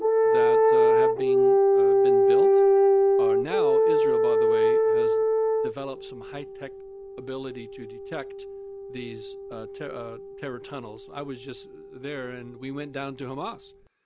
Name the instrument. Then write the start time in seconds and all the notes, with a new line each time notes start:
horn
0.00 A4
1.16 G4
3.49 A4
5.75 G4